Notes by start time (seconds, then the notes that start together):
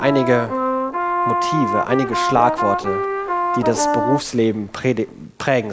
0.00 E4
0.48 C4
0.93 F4
1.87 G4
2.11 F4
2.37 D#4
2.57 F4
2.84 G4
3.27 F4
3.61 D#4
3.76 D4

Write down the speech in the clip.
einige Motive, einige Schlagworte, die das Berufsleben prägen